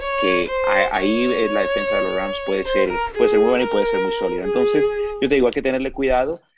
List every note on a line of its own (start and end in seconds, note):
0.00 0.44 C#5
0.47 0.91 C5
0.94 2.65 C#5
2.65 2.87 C5
2.88 3.10 A#4
3.14 3.57 G#4
3.57 4.40 A#4
4.40 5.29 G#4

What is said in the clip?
que ahí eh, la defensa de los Rams puede ser, puede ser muy buena y puede ser muy sólida. Entonces, yo te digo, hay que tenerle cuidado,